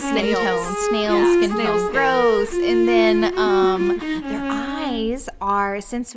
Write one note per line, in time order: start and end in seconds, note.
0.00 0.22 C#4
0.22 0.64 A#4
0.64 1.07 G#4
1.08 1.49 F4
1.49 1.92 G#4
1.94 2.48 A#4
2.51 3.33 F4
3.33 3.76 F#4
3.77 3.98 F4
4.01 4.21 D#4
4.21 5.08 C#4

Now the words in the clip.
skin Snails. tone, snail Yeah, skin snail tone, skin. gross. And then, um, their eyes are, since